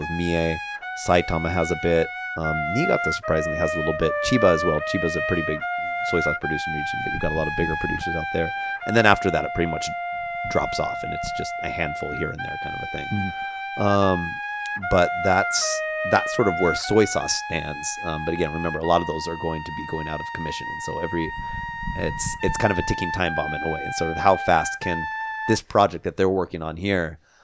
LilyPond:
\new Staff \with { instrumentName = "trumpet" } { \time 4/4 \tempo 4 = 75 gis''4 fis''2 f''4 | dis''4 d''4 dis''4 f''4 | g''4 gis''4 g''4 f''4~ | f''2.~ f''8 g''8~ |
g''4. gis''4 f''4 dis''8~ | dis''8 f''8 fis''8 gis''2 ais''8~ | ais''1 | a''4 g''2 a''4 | }